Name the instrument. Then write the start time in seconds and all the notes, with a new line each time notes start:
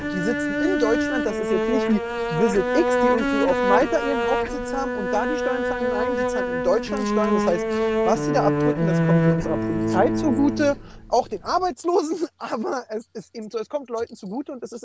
cello
0.00 D4
1.28 A3
1.90 A#3
2.55 B3
3.19 C#4
3.49 B3
3.82 A#3
4.47 B3
6.87 G#3
7.51 A3
8.15 D3
8.76 E3
9.41 A2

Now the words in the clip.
Die sitzen in Deutschland. Das ist jetzt nicht wie Visit X, die irgendwie auf Malta ihren Hauptsitz haben und da die Steuern zahlen. Nein, die zahlen in Deutschland Steuern. Das heißt, was sie da abdrücken, das kommt unserer Polizei zugute, auch den Arbeitslosen, aber es ist eben so, es kommt Leuten zugute und es ist